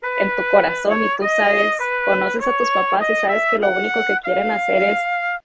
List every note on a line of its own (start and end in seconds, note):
0.02 0.88 B4
0.88 1.18 C#5
1.21 1.79 D#5
1.79 2.39 B4
2.39 2.99 C#5
3.00 3.28 D#5
3.28 3.58 E5
3.61 4.21 F#5
4.23 5.40 F5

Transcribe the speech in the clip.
en tu corazón y tú sabes, conoces a tus papás y sabes que lo único que quieren hacer es